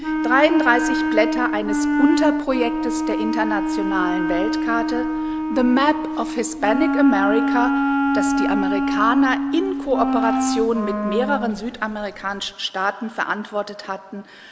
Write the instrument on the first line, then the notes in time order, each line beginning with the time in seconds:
clarinet
0.00 D#4
1.62 D4
2.47 D#4
6.58 C#4
9.88 C4
10.68 G#3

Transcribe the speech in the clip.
33 Blätter eines Unterprojektes der internationalen Weltkarte, The Map of Hispanic America, das die Amerikaner in Kooperation mit mehreren südamerikanischen Staaten verantwortet hatten,